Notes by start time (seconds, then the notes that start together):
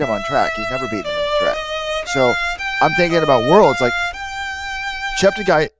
0.00 E5
1.04 D5
1.53 D#5
2.05 F5
2.58 G5
3.09 D#5
3.62 F5
4.13 G5